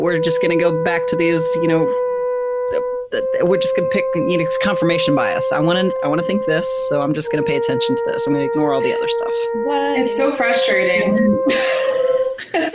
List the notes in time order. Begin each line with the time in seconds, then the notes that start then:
0.00 B4
3.11 C5
7.23 A#4
10.35 C5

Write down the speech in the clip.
we're just going to go back to these, you know, we're just going to pick you know confirmation bias. I want to I want to think this, so I'm just going to pay attention to this. I'm going to ignore all the other stuff. What? It's so frustrating. it's